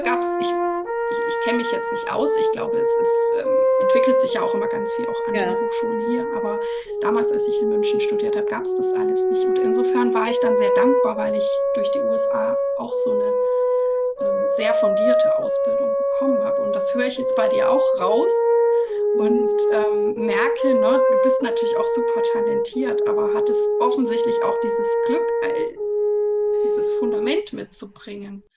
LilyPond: \new Staff \with { instrumentName = "horn" } { \time 4/4 \tempo 4 = 70 f'4 ais'4. a'8 ais'4 | c''4 ais'2. | gis'2 fis'2 | b'4 cis''2 b'4~ |
b'8 cis''8 dis''4 cis''2 | c''4 ais'4 gis'4. ais'8 | c''4 ais'4. gis'4. | ais'2 gis'2 | }